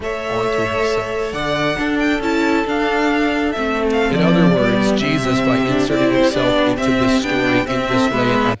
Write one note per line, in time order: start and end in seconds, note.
0.00 1.32 A3
0.00 1.76 A4
0.00 1.33 C#5
0.00 1.32 E5
1.32 1.77 D3
1.32 1.77 D5
1.32 1.98 F#5
1.76 2.21 D4
1.76 2.19 D4
1.76 4.56 A4
1.99 2.21 G5
2.19 2.64 C#4
2.19 2.65 E4
2.19 2.67 A5
2.65 3.54 D4
2.65 3.55 D4
2.65 3.52 F5
3.52 4.11 A3
3.52 4.56 C4
3.52 3.85 E5
3.92 4.13 F5
4.11 4.56 F3
4.11 4.98 D5
4.56 5.02 G3
4.56 5.01 B3
4.56 7.87 G4
4.98 5.88 C3
4.98 5.68 C4
4.98 5.87 E5
5.68 5.88 D4
5.88 6.33 C4
5.88 6.33 E4
5.88 6.11 D5
6.13 6.31 C5
6.31 6.77 B3
6.31 6.77 D4
6.31 6.75 D5
6.77 7.21 C4
6.77 7.22 C4
6.77 7.21 E5
7.22 7.66 B3
7.22 7.65 D4
7.22 7.66 G5
7.65 8.10 C4
7.65 8.11 C4
7.65 8.55 E5
7.87 8.10 A4
8.11 8.55 G#3
8.11 8.55 B3
8.11 8.55 B4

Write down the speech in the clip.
onto himself. In other words, Jesus, by inserting himself into this story in this way and at